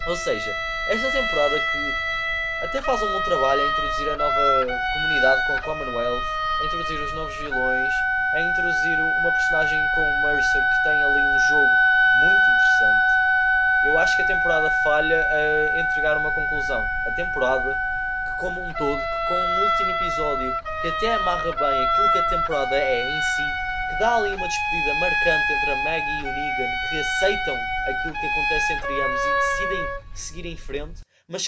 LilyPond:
\new Staff \with { instrumentName = "oboe" } { \time 4/4 \tempo 4 = 64 e''2. dis''4~ | dis''8 e''8 fis''4 dis''2 | fis''1~ | fis''1~ |
fis''1 | e''2 dis''4 e''4 | fis''2 gis''2 | fis''2 gis''8. cis''4~ cis''16 | }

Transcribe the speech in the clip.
Ou seja, esta temporada que até faz um bom trabalho a introduzir a nova comunidade com a Commonwealth, a introduzir os novos vilões, a introduzir uma personagem com o Mercer que tem ali um jogo muito interessante. Eu acho que a temporada falha a entregar uma conclusão. A temporada, que como um todo, que com um último episódio que até amarra bem aquilo que a temporada é em si, que dá ali uma despedida marcante entre a Maggie e o Negan, que aceitam aquilo que acontece entre ambos e decidem seguir em frente, mas